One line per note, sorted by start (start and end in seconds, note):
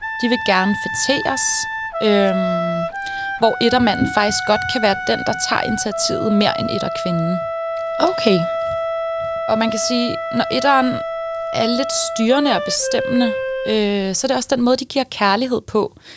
0.00 1.92 A5
1.92 2.91 E5
2.91 3.40 G5
3.41 5.87 F#5
5.89 12.29 E5
12.29 12.78 D5
12.79 13.77 C5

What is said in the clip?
De vil gerne fæteres, øhm, hvor ettermanden faktisk godt kan være den, der tager initiativet mere end etterkvinden. Okay. Og man kan sige, når etteren er lidt styrende og bestemmende, øh, så er det også den måde, de giver kærlighed på.